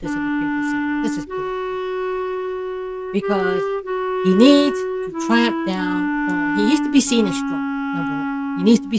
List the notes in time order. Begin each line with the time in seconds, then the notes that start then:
0.02 D4
1.26 F#4
3.19 G4
3.83 F#4
5.10 E4
5.74 D4
7.03 C#4